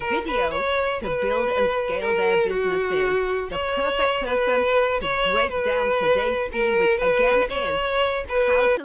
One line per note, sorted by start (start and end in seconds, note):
0.00 0.25 A#4
0.27 0.50 B4
0.50 1.00 C#5
1.03 2.00 B4
2.00 2.49 A#4
2.49 3.49 F#4
3.51 4.25 C#5
4.25 5.00 B4
5.01 5.49 C#5
5.49 6.49 B4
6.52 6.97 A#4
6.97 7.47 B4
7.49 8.24 C#5
8.28 8.77 B4